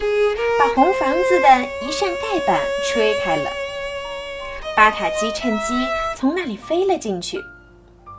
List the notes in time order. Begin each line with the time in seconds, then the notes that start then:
0.00 G#4
0.36 A#4
0.76 C5
1.53 C#5
4.62 D#5
5.39 E5